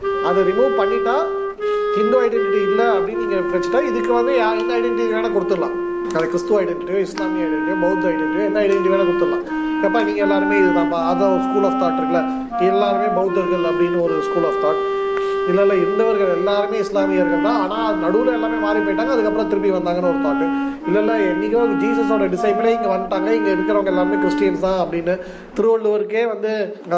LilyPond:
\new Staff \with { instrumentName = "clarinet" } { \time 4/4 \tempo 4 = 78 g'2 gis'4 g'4 | f'1~ | f'4~ f'16 dis'2 f'8.~ | f'16 dis'4 d'4 c'4.~ c'16~ |
c'16 ais4 f'4 g'4.~ g'16~ | g'2 d'4 dis'4~ | dis'2 cis'4 dis'4 | cis'4 ais4 dis'4 d'4 | }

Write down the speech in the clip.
அதை ரிமூவ் பண்ணிட்டா ஹிந்து ஐடென்டிட்டி இல்லை அப்படின்னு நீங்கள் வச்சுட்டா இதுக்கு வந்து யா- எந்த ஐடென்டிட்டி வேணால் கொடுத்துடலாம். அது கிறிஸ்துவ ஐடென்டிட்டியோ இஸ்லாமிய ஐடென்டிட்டியோ பௌத்த ஐடென்டிட்டியோ எந்த ஐடென்டிட்டி வேணால் கொடுத்துடலாம். எப்பா நீங்கள் எல்லாருமே இதுதான்ப்பா. அதை ஒரு ஸ்கூல் ஆஃப் தாட் இருக்குல்ல. எல்லாருமே பௌத்தர்கள் அப்படின்னு ஒரு ஸ்கூல் ஆஃப் தாட் இல்லை இல்லை இருந்தவர்கள் எல்லாருமே இஸ்லாமியர்கள் தான். ஆனால் நடுவில் எல்லாமே மாறி போயிட்டாங்க. அதுக்கப்புறம் திருப்பி வந்தாங்கன்னு ஒரு தாட்டு இல்லை இல்லை என்னைக்கோ ஜீசஸோட டிசைபிளே இங்கே வந்துட்டாங்க. இங்கே இருக்கிறவங்க எல்லாருமே கிறிஸ்டியன்ஸ் தான் அப்படின்னு திருவள்ளுவருக்கே வந்து